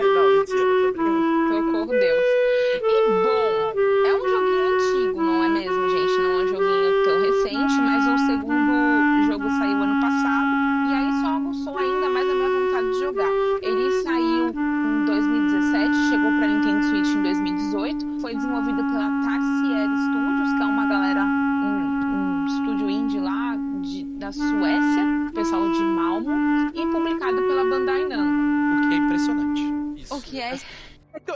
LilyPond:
\new Staff \with { instrumentName = "clarinet" } { \time 4/4 \tempo 4 = 64 g'8 fis'8 e'4 b'4 a'4 | g'8 fis'4 e'8 fis'4 g'4 | cis'4 d'4 cis'2~ | cis'8 fis'4. g'8 fis'8 e'8 d'8~ |
d'2.~ d'8 cis'8~ | cis'1~ | cis'2 d'4 e'4 | d'8 e'8 fis'4 d'2 | }